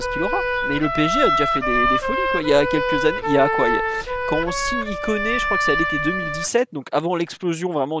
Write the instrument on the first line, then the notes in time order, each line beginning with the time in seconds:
oboe
0.00 B4
0.81 E5
1.61 D5
2.01 C5
2.43 B4
3.22 A4
4.06 B4
4.46 C#5
4.85 D5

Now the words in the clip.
ce qu'il aura. Mais le PSG a déjà fait des, des, folies quoi. Il y a quelques années, il y a quoi Quand on signe Iconé, je crois que c'est à l'été 2017, donc avant l'explosion vraiment